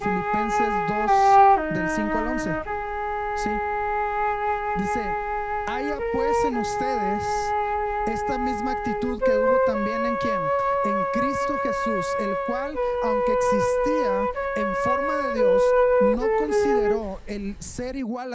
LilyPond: \new Staff \with { instrumentName = "flute" } { \time 4/4 \tempo 4 = 113 gis'2 g'4 dis'4~ | dis'4 gis'2.~ | gis'2.~ gis'16 ais'8.~ | ais'16 gis'2.~ gis'8.~ |
gis'4~ gis'16 c''4 cis''4.~ cis''16~ | cis''1 | b'2. cis''4~ | cis''4 b'4. a'8 gis'4 | }